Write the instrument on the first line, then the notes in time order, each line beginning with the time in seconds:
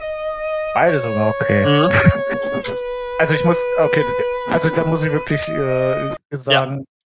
violin
0.00 D#5
0.87 C#5
2.64 B4
5.29 D#5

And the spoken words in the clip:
Beide sogar, okay. Mhm. Also ich muss, okay, also da muss ich wirklich äh, sagen,